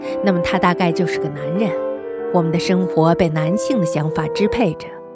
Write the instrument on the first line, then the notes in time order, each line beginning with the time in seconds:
horn
0.00 C5
0.66 G4
1.33 C5
2.01 A#4
3.33 C5
3.99 A#4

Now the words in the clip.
那么他大概就是个男人。我们的生活被男性的想法支配着，